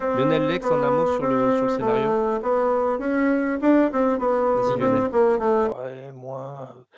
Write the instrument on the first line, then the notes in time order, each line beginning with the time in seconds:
bassoon
0.00 C4
0.62 B3
1.20 C4
1.79 A3
2.42 B3
2.98 C#4
3.61 D4
3.92 C4
4.18 B3
4.79 C4
5.12 A#3
5.38 A3